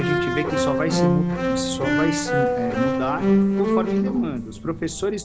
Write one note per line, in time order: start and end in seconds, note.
0.00 0.45 F4
0.49 0.90 C4
0.90 1.35 F3
1.36 1.81 C4
1.83 2.26 D4
2.26 2.71 B3
2.73 3.18 C4
3.19 3.63 G3
3.63 3.84 A3
3.84 4.07 G3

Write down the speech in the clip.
a gente vê que só vai se, só vai se é, mudar conforme demanda. Os professores